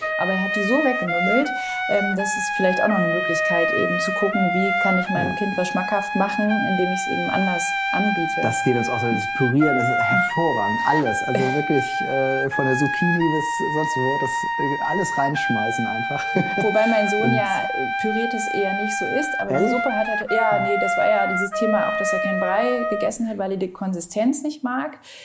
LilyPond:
\new Staff \with { instrumentName = "trumpet" } { \time 4/4 \tempo 4 = 83 dis''4. f''8 fis''4 gis''4 | dis''2 f''4 gis''4~ | gis''4 g''2.~ | g''4~ g''16 f''4 ais''4 g''8.~ |
g''4~ g''16 gis''4 ais''4.~ ais''16~ | ais''4~ ais''16 g''2~ g''8.~ | g''2. f''8 g''16 gis''16 | f''4.~ f''16 dis''2~ dis''16 | }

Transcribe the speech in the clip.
Aber er hat die so weggemümmelt. Ähm, das ist vielleicht auch noch eine Möglichkeit, eben zu gucken, wie kann ich meinem ja. Kind was schmackhaft machen, indem ich es eben anders anbiete. Das geht uns auch so. Das Pürieren das ist hervorragend. Alles. Also wirklich äh, von der Zucchini bis sonst wo. Das äh, alles reinschmeißen einfach. Wobei mein Sohn ja püriert es eher nicht so isst, aber Ehrlich? die Suppe hat er, ja, nee, das war ja dieses Thema auch, dass er kein Brei gegessen hat, weil er die Konsistenz nicht mag.